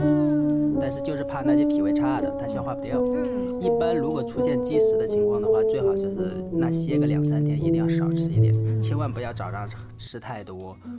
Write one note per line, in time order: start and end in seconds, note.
0.00 0.72 D4
0.74 1.43 C#4
1.43 2.16 D4
2.18 2.90 C#4
2.90 3.62 B3
3.62 4.34 A#3
4.36 4.72 B3
4.72 5.07 A3
5.07 5.43 G#3
5.43 5.80 A3
5.80 6.16 G3
6.16 6.51 F#3
6.51 6.87 E3
6.87 7.59 D3
7.61 8.33 E3
8.34 9.06 A2